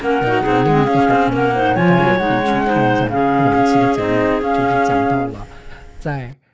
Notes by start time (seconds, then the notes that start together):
0.00 A#3 C#4 A#4 F#5
0.23 D#4 F#4
0.41 C4 D#4 G#4
0.66 G#3 C4
0.85 C#4 F5
1.11 C4
1.31 A#3 A#4 F#5
1.55 D#4 C5
1.74 F3 F4 C#5 G#5
2.00 F#3
2.17 G#3 D#4 F#5
2.43 C#4
2.65 D#4 C5
3.08 C#3 C#4 G#4 F5
3.55 C#4
3.96 C4 D#4 D#5
4.41 C#4 F5